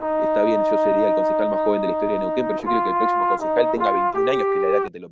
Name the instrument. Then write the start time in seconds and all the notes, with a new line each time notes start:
trombone
0.00 D#4
2.65 F4
3.39 D#4
3.79 F4
4.14 G4